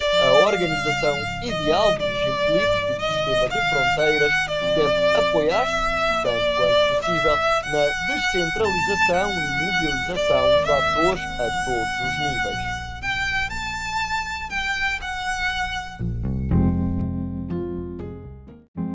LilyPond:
\new Staff \with { instrumentName = "violin" } { \time 4/4 \tempo 4 = 120 d''4 f''2 dis''4 | d''2 dis''4 f''4 | fis''4 d''2 e''4~ | e''8 d''4. e''4~ e''16 fis''8.~ |
fis''4~ fis''16 a''4 fis''4.~ fis''16~ | fis''16 d''4 e''4 fis''4.~ fis''16~ | fis''2 g''4 a''4~ | a''4 g''4 fis''2 | }